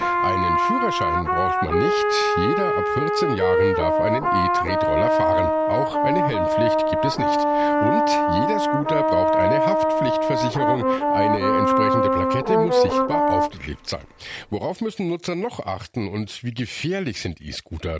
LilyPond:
\new Staff \with { instrumentName = "trombone" } { \time 4/4 \tempo 4 = 142 f'2. fis'4 | gis'1 | ais'4 dis'4 f'4 dis'4~ | dis'2 d'4 dis'4~ |
dis'4 d'2.~ | d'4 dis'2.~ | dis'4 d'8 c'8 d'4 c'4~ | c'4. a8 b8 c'8 d'4 | }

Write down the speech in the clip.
Einen Führerschein braucht man nicht. Jeder ab 14 Jahren darf einen E-Tretroller fahren. Auch eine Helmpflicht gibt es nicht. Und jeder Scooter braucht eine Haftpflichtversicherung. Eine entsprechende Plakette muss sichtbar aufgeklebt sein. Worauf müssen Nutzer noch achten und wie gefährlich sind E-Scooter?